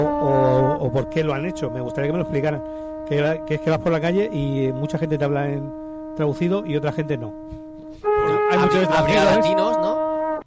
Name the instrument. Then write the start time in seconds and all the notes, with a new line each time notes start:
trombone
0.00 D4
0.80 D#4
8.03 G#4
8.81 D#4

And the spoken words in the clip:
o, o por qué lo han hecho. Me gustaría que me lo explicaran. Que, es que vas por la calle y mucha gente te habla en traducido y otra gente no. Porque hay habría- muchos habría extranjeros. latinos, ¿no?